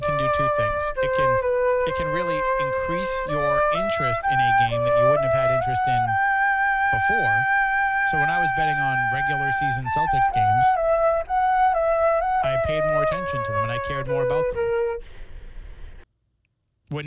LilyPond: \new Staff \with { instrumentName = "flute" } { \time 4/4 \tempo 4 = 128 d''2 c''4 b'4 | c''2. d''4 | e''4 g''4 d''4 e''4 | fis''4 g''2.~ |
g''1~ | g''4 a''8 g''8 fis''4 e''4 | fis''4 e''4 fis''8 e''8 dis''4 | cis''2 b'4 ais'4 | }